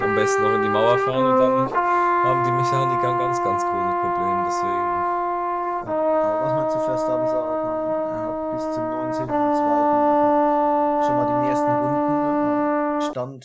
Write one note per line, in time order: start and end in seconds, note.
0.00 1.11 G4
1.12 1.69 C4
1.74 5.86 F4
5.86 9.28 D#4
9.28 13.13 D4